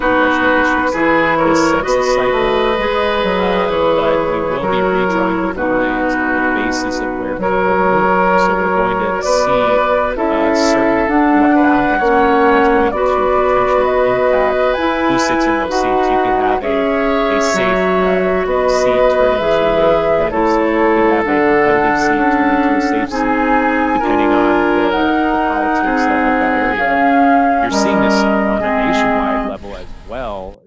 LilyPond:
<<
  \new Staff \with { instrumentName = "flute" } { \time 4/4 \tempo 4 = 65 b'4. cis''8 dis''2 | cis''2 b'2 | cis''2 d''4 e''4 | fis''2 d''4 dis''4 |
gis''4 fis''4 e''2 | dis''4 e''4 cis''4 fis''4~ | fis''4 gis''2 fis''4~ | fis''4 f''4 dis''2 | }
  \new Staff \with { instrumentName = "oboe" } { \time 4/4 fis'4 gis'8 ais'8 b'2~ | b'4 ais'4 fis'2 | ais'2 b'4 a'4~ | a'8 b'8 cis''4 b'2~ |
b'2 cis''2 | b'2 a'2~ | a'4 gis'4 ais'2 | gis'2 ais'4 gis'4 | }
  \new Staff \with { instrumentName = "clarinet" } { \time 4/4 dis'4 e'4 fis'4 gis'4~ | gis'4 fis'8 e'8 dis'2 | fis'2. e'4 | d'4 cis'4 fis'2 |
e'4 fis'4 gis'4 fis'4~ | fis'4 gis'4 e'4 d'4~ | d'4 dis'4 f'4 dis'4~ | dis'4 cis'2 c'4 | }
  \new Staff \with { instrumentName = "bassoon" } { \time 4/4 b4 e4 b8 a8 gis8 fis8 | e4 fis4 b,2 | fis2 b4 cis'4 | d'4 ais4 b2 |
e'4 dis'4 cis'4 fis4 | b4 e4 a4 d4 | cis'4 c'4 d'4 dis'4 | c'4 cis'4 g4 gis4 | }
>>